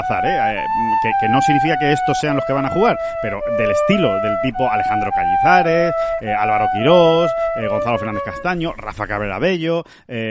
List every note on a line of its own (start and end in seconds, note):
0.00 0.24 F#5
0.24 0.52 G5
0.56 1.10 A5
1.10 1.65 G5
1.65 2.22 F#5
2.23 3.37 E5
3.39 3.92 D5
3.92 4.48 E5
4.52 5.08 F#5
5.09 5.63 G5
5.63 6.20 E5
6.24 6.78 F#5
6.78 7.61 E5
7.61 7.89 D5
7.91 8.48 C#5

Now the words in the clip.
azar, eh, que, que, no significa que estos sean los que van a jugar, pero del estilo, del tipo Alejandro Callizares, Álvaro Quirós, Gonzalo Fernández Castaño, Rafa Cabrera Bello,